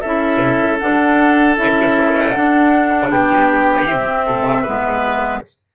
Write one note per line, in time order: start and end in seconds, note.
0.00 0.81 C#4
0.00 0.79 E4
0.00 3.08 A4
0.00 0.77 E5
0.78 1.56 D4
0.78 1.57 D4
0.78 1.55 F#5
1.56 2.34 C#4
1.56 2.33 E4
1.56 2.29 E5
2.29 3.88 D4
2.29 3.06 F#5
2.37 3.09 D4
3.09 3.86 B3
3.09 4.25 G4
3.09 3.86 G5
3.86 4.65 C4
3.86 4.66 C4
3.86 5.39 E5
4.26 4.62 A4
4.62 5.41 G#3
4.62 5.41 B3
4.62 5.38 B4